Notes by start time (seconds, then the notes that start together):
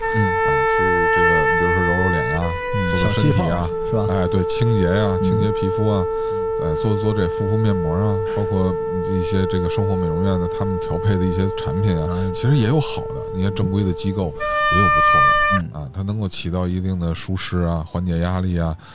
0.00 A4
2.41 B4
3.60 A4
14.39 D5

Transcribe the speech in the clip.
嗯啊，去这个，你比如说揉揉脸呀、嗯，做做身体啊，是吧？哎，对，清洁呀、嗯清洁皮肤啊，哎，做做这敷敷面膜啊，包括一些这个生活美容院的他们调配的一些产品啊，啊其实也有好的，那些正规的机构也有不错的嗯啊，它能够起到一定的舒适啊、缓解压力啊，